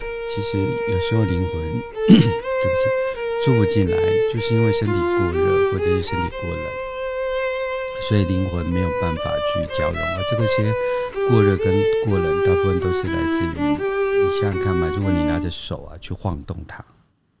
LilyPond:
\new Staff \with { instrumentName = "violin" } { \time 4/4 \tempo 4 = 124 ais'1 | a'8 ais'8 c''4. ais'4. | a'4 ais'4 f'4 g'4 | gis'8 ais'8 c''2.~ |
c''2 b'4 d''4 | c''8 e''8 d''8 c''8 b'4 g'4 | a'4 g'4. fis'8 e'4 | d'8 g'4. fis'4 d'4 | }